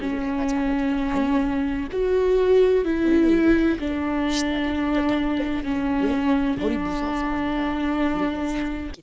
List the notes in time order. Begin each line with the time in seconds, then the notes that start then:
0.00 C#4
1.91 F#4
2.84 E4
3.79 D4
5.63 C#4
6.57 D4